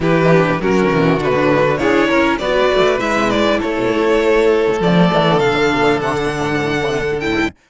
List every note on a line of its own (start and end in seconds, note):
0.00 0.59 E3
0.00 0.28 E4
0.00 0.61 G4
0.00 0.61 B4
0.30 0.60 D4
0.60 0.90 F#3
0.60 1.17 C#4
0.60 1.79 F#4
0.60 1.21 A#4
0.91 1.20 E3
1.17 1.80 D3
1.17 1.77 D4
1.23 1.77 B4
1.77 2.10 D4
1.77 2.39 E4
1.77 2.08 G#4
1.77 2.37 C#5
2.08 2.40 C#4
2.08 2.38 A#4
2.38 2.70 B3
2.38 2.98 F#4
2.38 3.58 B4
2.38 2.98 D5
2.72 3.00 A3
2.98 3.60 G#3
2.98 4.78 E4
2.98 3.30 E5
3.30 3.60 D5
3.58 4.80 A3
3.58 7.48 A4
3.58 4.81 C#5
4.80 5.10 F3
4.80 5.39 A3
4.80 5.39 D5
5.13 5.39 E3
5.39 7.49 D3
5.39 7.19 D4
5.39 5.99 F5
6.01 7.20 F#5
7.20 7.49 E4
7.20 7.49 G5